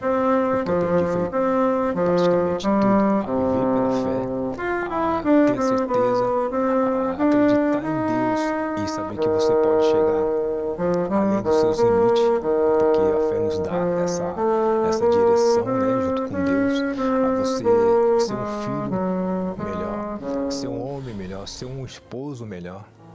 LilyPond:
\new Staff \with { instrumentName = "bassoon" } { \time 4/4 \tempo 4 = 92 c'4 f4 c'4 f4 | g4 c2 f'8 e'8 | d'8 c'8 b4 c'4 d'4 | dis'2 dis2~ |
dis8 f8 g8 dis8 ais4 dis4~ | dis4 f4 a4 ais4 | c'4 cis'4 c'4 ais4 | gis4 fis4 gis4 cis4 | }